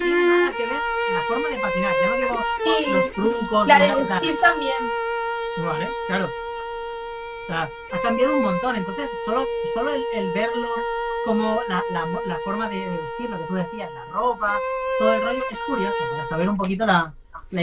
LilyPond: \new Staff \with { instrumentName = "violin" } { \time 4/4 \tempo 4 = 116 f'4 ais'2 c''4~ | c''8 ais'8 a'8 c''8 ais'2~ | ais'1~ | ais'2.~ ais'16 c''8.~ |
c''8. ais'2.~ ais'16~ | ais'1~ | ais'1 | c''2 ais'2 | }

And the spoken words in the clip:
tiene nada que ver la forma de patinar, ya no digo los trucos, la de vestir también. ¿vale? Claro. O sea, ha cambiado un montón, entonces solo, solo el, el verlo como la, la, la forma de, de vestir, lo que tú decías, la ropa, todo el rollo, es curioso para saber un poquito la, la